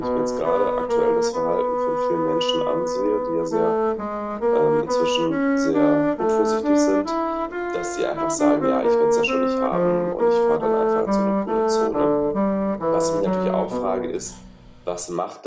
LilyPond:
\new Staff \with { instrumentName = "bassoon" } { \time 4/4 \tempo 4 = 136 b,4 b4 ais4 b4~ | b1 | a4 gis4 ais4 b4 | cis'4 d'4 a4 d'4 |
e'4 f'4. e'8 d'8 c'8 | ais4 c'4 f4 ais4 | a4 g4 a4 d4 | g4 e4 fis4 b,4 | }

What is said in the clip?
ich mir jetzt gerade aktuell das Verhalten von vielen Menschen ansehe, die ja sehr ähm, inzwischen sehr unvorsichtig sind, dass sie einfach sagen, ja, ich werde es ja schon nicht haben und ich fahre dann einfach in so eine grüne Zone. Was ich mich natürlich auch frage, ist, was macht